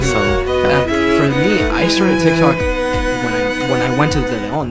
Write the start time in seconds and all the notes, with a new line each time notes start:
0.00 A#3 F#4 C#5 F#5
0.45 B3 B4 D#5
0.85 C#4 E4 G#4 E5
1.28 B3 D#4 B4 F#5
1.53 A3
1.69 E4 G#5
1.76 G#3
1.96 F#3
2.18 E3
2.55 B3 D#4 F#5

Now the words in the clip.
so yeah. And for me, I started TikTok when I when I went to the Leon.